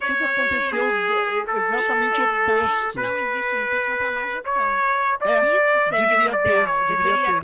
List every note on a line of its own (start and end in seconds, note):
0.00 0.72 C#5
0.72 1.46 G#4
1.47 2.95 A4
2.96 4.44 B4
4.44 5.19 C#5
5.21 5.91 D5
5.91 6.28 E5
6.32 6.66 D5
6.66 7.40 C#5